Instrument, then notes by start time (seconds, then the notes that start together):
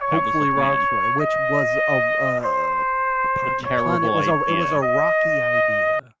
trumpet
0.00 C#5
1.19 D#5
2.43 C5
3.64 C#5
4.81 D#5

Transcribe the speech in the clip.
That hopefully. Rocksroy, which was a uh, a the pun, It terrible was a it was a rocky idea.